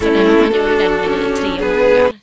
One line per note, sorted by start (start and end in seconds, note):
0.00 0.51 A3
0.00 0.52 C#4
0.00 0.51 E4
0.00 1.57 A4
0.51 1.04 D4
0.51 2.11 D4
0.51 1.57 F#4
1.07 1.59 C#4
1.58 2.11 B3
1.58 2.11 G#4
1.58 2.11 B4